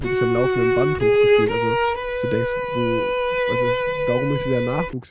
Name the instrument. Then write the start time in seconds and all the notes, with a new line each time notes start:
violin
0.04 F#4
0.99 G#4
1.48 A#4
1.94 B4